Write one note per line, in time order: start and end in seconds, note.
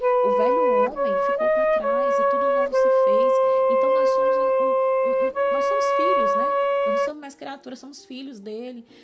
0.00 0.88 B4
0.94 1.37 C#5
1.37 1.80 D#5
1.80 2.68 C#5
2.71 5.33 C5
5.33 7.09 C#5